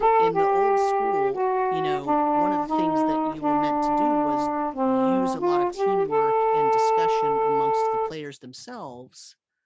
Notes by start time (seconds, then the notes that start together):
0.00 A4
0.32 G4
1.32 F#4
2.03 D4
2.67 D#4
3.39 D4
4.73 C4
5.37 F4
5.74 G4
6.07 A4